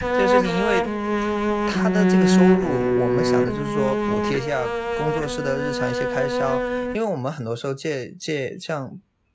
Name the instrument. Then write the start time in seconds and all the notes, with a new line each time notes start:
cello
0.01 B3
0.45 A#3
0.85 G#3
1.74 F#3
2.61 B2
3.47 G#3
4.36 A#3
5.23 B3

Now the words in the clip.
这个事情因为他的这个收入，我们想的就是说补贴一下。工作室的日常一些开销，因为我们很多时候借借像